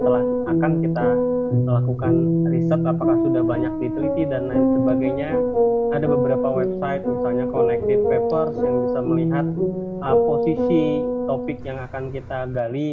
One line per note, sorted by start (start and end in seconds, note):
0.00 0.46 B3
0.46 0.97 E3
1.00 1.51 B3
1.51 2.01 B2
2.03 3.01 E3
3.01 3.52 E4
3.52 4.00 D#4
4.00 4.51 C#4
4.52 5.03 C4
5.03 5.28 C#4
5.30 5.53 B3
5.53 6.04 A#3
6.05 6.54 B3
6.54 7.04 F#3
7.04 7.54 B3
7.55 7.81 A#3
7.81 8.04 G#3
8.04 8.54 A#3
8.57 9.05 B3
9.05 9.55 E3
9.57 10.07 F#3
10.08 10.56 A#3
10.56 11.57 B3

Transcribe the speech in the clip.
telah akan kita lakukan riset apakah sudah banyak diteliti dan lain sebagainya. Ada beberapa website misalnya Connected Papers yang bisa melihat uh, posisi topik yang akan kita gali